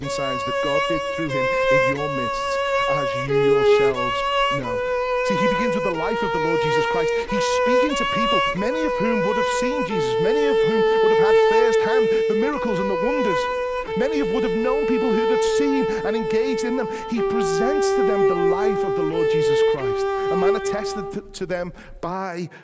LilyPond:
\new Staff \with { instrumentName = "violin" } { \time 4/4 \tempo 4 = 91 cis''2 c''4 cis''4~ | cis''4 gis'4 cis''4 b'4~ | b'4 ais'2 b'4 | cis''4 b'2 a'4~ |
a'2. b'4~ | b'4 a'2.~ | a'2 g'2~ | g'4 a'4 g'2 | }